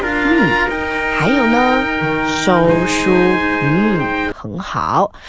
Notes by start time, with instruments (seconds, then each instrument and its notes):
0.00 double bass D4, cello F4, trumpet A#4, oboe F5
0.36 oboe A#5
0.68 double bass D#4, cello D#4, oboe G5
2.01 double bass D#3
2.67 double bass G#3, trumpet C5, oboe G#5
3.98 oboe G5